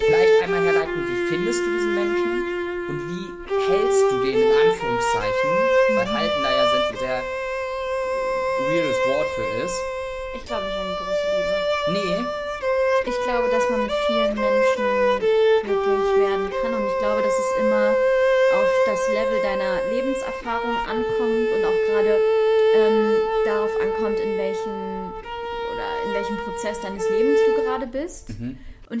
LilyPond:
\new Staff \with { instrumentName = "violin" } { \time 4/4 \tempo 4 = 69 a'8 g'8 f'2. | g'4 a'8 ais'8 c''4 d''4 | c''1 | d''2~ d''8 c''8 b'4 |
d''8 c''8 b'8 a'8 g'4 c''4~ | c''2.~ c''8 ais'8 | a'1~ | a'4 ais'2 a'4 | }